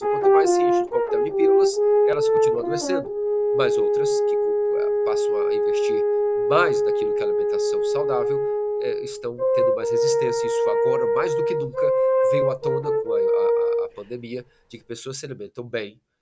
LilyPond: \new Staff \with { instrumentName = "horn" } { \time 4/4 \tempo 4 = 138 gis'8 g'8 f'4 ais'8 gis'8 g'4 | gis'4 a'4 f'8 cis'8 gis'4~ | gis'1~ | gis'1~ |
gis'1~ | gis'4. c''4 ais'4.~ | ais'2. c''4~ | c''4 ais'8 a'8 ais'2 | }